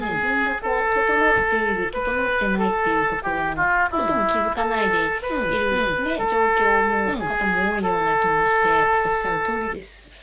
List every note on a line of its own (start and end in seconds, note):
0.00 0.62 G#4
0.62 1.92 A4
1.93 2.58 B4
2.58 3.23 A4
3.23 3.55 G4
3.56 3.88 F4
3.90 4.56 E4
4.56 5.21 A4
5.22 6.18 B4
6.18 7.16 A4
7.19 7.82 G#4
7.82 9.76 A4